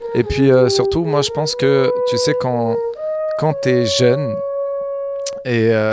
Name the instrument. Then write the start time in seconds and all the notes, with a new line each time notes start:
horn
0.00 A#4
0.23 G#4
0.48 G4
1.01 G#4
1.26 A#4
1.49 B4
2.49 A#4
2.95 D#5
3.47 C#5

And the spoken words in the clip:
Et puis euh, surtout, moi, je pense que, tu sais, quand, quand tu es jeune et